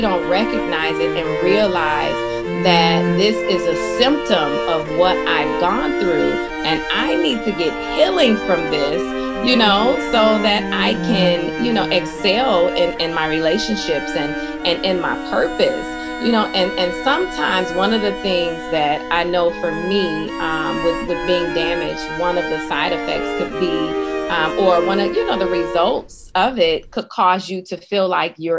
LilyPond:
<<
  \new Staff \with { instrumentName = "violin" } { \time 4/4 \tempo 4 = 74 ais'4. c''8 d''4 c''4~ | c''4 d''4 c''8 ais'8 f''4 | g''4 f''4 g''8. f''16 dis''4 | f''4 g''2 f''4 |
g''2 fis''2~ | fis''1 | gis''4 ais''4 gis''4 g''4 | f''4 dis''2 cis''4 | }
  \new Staff \with { instrumentName = "violin" } { \time 4/4 f'4 g'8 a'8 ais'4 a'4 | c''4 ais'4 a'4 ais'4~ | ais'4. gis'8 g'2 | ais'1~ |
ais'2. b'4~ | b'1~ | b'4 cis''4 b'8 ais'4.~ | ais'8 gis'8 g'4 c''4 ais'4 | }
  \new Staff \with { instrumentName = "viola" } { \time 4/4 d'4 dis'4 f'2~ | f'2 dis'4 f'4 | dis'4 d'2 c'4 | d'4 dis'2 d'4 |
dis'1~ | dis'1~ | dis'4 e'4 f'4 dis'4 | d'4 dis'4 f'2 | }
  \new Staff \with { instrumentName = "cello" } { \time 4/4 ais4 dis4 ais,4 f4 | a4 ais4 c'4 d'4 | dis'4 ais4 b4 c'4 | ais8 gis8 g8 f8 dis4 ais4 |
dis'4 d'4 cis'4 b4~ | b1 | gis4 cis'4 d'4 dis'4 | ais4 c'8 ais8 a4 ais4 | }
>>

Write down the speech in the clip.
don't recognize it and realize that this is a symptom of what I've gone through, and I need to get healing from this, you mm-hmm. know, so that I can, you know, excel in in my relationships and and in my purpose you know and and sometimes one of the things that i know for me um, with with being damaged one of the side effects could be um, or one of you know the results of it could cause you to feel like you're